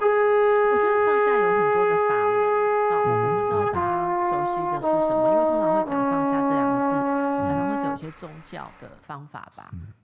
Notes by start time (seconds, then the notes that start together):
0.00 G#4
3.74 F4
4.81 D#4
5.86 C#4